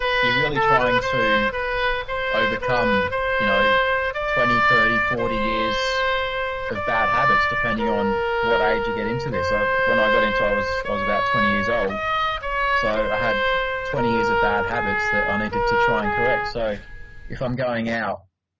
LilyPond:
\new Staff \with { instrumentName = "oboe" } { \time 4/4 \tempo 4 = 116 b'4 a'8 b'8 c''4 b'4 | c''4 b'4 c''2 | d''2 c''2~ | c''4 d''2 ais'4~ |
ais'2 c''2~ | c''4 cis''2 dis''4 | cis''4 c''2 ais'4~ | ais'8 gis'4. ais'4 gis'4 | }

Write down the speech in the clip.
you're really trying to overcome, you know, 20, 30, 40 years of bad habits, depending on what age you get into this. I, when I got into, I was I was about 20 years old, so I had 20 years of bad habits that I needed to try and correct. So if I'm going out